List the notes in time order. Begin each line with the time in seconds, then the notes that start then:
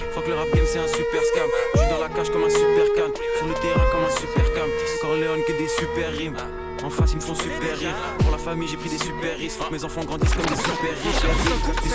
0.00 A#4
2.10 G#4
3.17 A#4
3.49 C5
4.19 A#4
6.26 F#4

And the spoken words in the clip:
Faut que le rap game, c'est un super scam. Je suis dans la cage comme un super can. Sur le terrain comme un super cam. Corleone que des super rimes. En face, ils me font super rire. Pour la famille, j'ai pris des super risques. Faut que mes enfants grandissent comme des super riches.